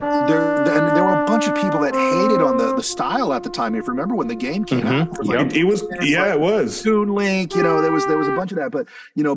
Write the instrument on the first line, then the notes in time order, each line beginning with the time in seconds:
trombone
0.00 D4
1.88 C4
2.82 F4
7.50 G4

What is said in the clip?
There and there were a bunch of people that hated on the the style at the time. If you remember when the game came Mhm. out, it was Yep. like, It, it was, yeah, like- it was. Toon Link, you know, there was there was a bunch of that, but you know,